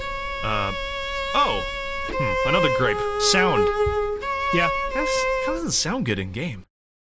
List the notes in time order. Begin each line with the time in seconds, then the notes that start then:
0.00 C#5
2.12 C5
2.81 G#4
4.21 C#5
4.90 C5